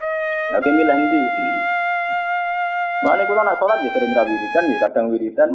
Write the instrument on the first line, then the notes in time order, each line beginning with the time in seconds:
trumpet
0.00 D#5
0.61 F5
3.67 G5
4.26 G#5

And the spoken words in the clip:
Lagi milih ndi? Mana kita nak sholat ya sering wiridan ya kadang wiridan.